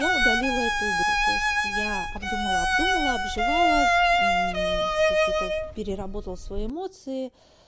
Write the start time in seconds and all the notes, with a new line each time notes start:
0.00 F#5
0.42 G#5
2.22 F#5
3.37 F5
4.53 D#5